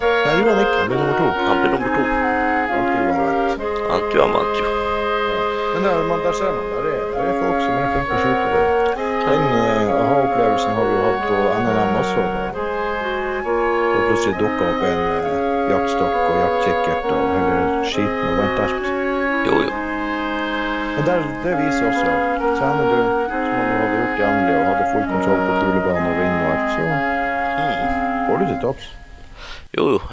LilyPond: <<
  \new Staff \with { instrumentName = "flute" } { \time 4/4 \tempo 4 = 67 f''4 fis''4 gis''8 fis''8 f''4 | dis''1 | f''4 fis''4 gis''4 f''4 | fis''2 gis''2~ |
gis''8 fis''8 f''2 fis''4 | gis''1 | f''4 fis''2 f''4 | dis''2 f''2 | }
  \new Staff \with { instrumentName = "oboe" } { \time 4/4 cis''8 c''8 ais'4 gis'4. ais'8 | c''1 | cis''2 dis''4 cis''4~ | cis''2 c''4 cis''4 |
dis''4 cis''2. | dis''4 cis''4 c''2 | gis'4 ais'4 gis'2 | ais'4 gis'2. | }
  \new Staff \with { instrumentName = "clarinet" } { \time 4/4 ais'8 gis'8 fis'8 f'8 dis'4 f'8 g'8 | gis'1~ | gis'4 ais'4 gis'2 | fis'8 gis'8 ais'4 gis'8 fis'8 f'4 |
dis'8 gis'2~ gis'8 cis'4 | gis'8 fis'4 e'8 dis'2 | cis'2 dis'4 cis'4~ | cis'4 c'4 cis'4 c'4 | }
  \new Staff \with { instrumentName = "bassoon" } { \time 4/4 ais4 dis'8 cis'8 c'4 cis'4 | gis1 | cis'4 c'8 ais8 c'4 cis'8 c'8 | ais8 gis8 fis4 gis4 ais4 |
c'4 cis'4 b4 ais4 | c'4 cis'4 gis2 | cis'8 b8 ais4 c'4 cis'4 | fis4 gis4 cis2 | }
>>